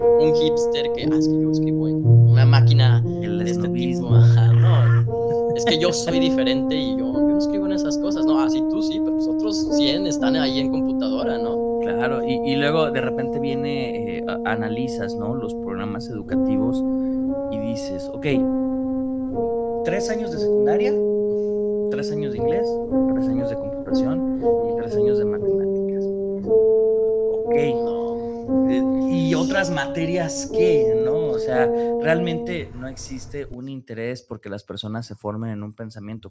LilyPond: \new Staff \with { instrumentName = "tuba" } { \time 4/4 \tempo 4 = 59 ais4 dis4 ais,4 f4 | ais,4 ais4 c'4 d'4 | dis'4. d'8 c'4 ais4~ | ais1 |
c'4 cis'4 c'4 ais4 | gis2 ais8 c'8 cis'8 c'8 | ais8 gis8 g4 a4 ais4 | c'4 cis'4 a4 ais4 | }